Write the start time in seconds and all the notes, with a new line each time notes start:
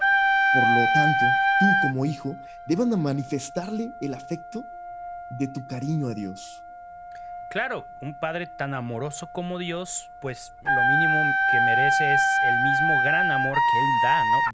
0.00 G5
1.93 F5
10.65 G5
13.53 A#5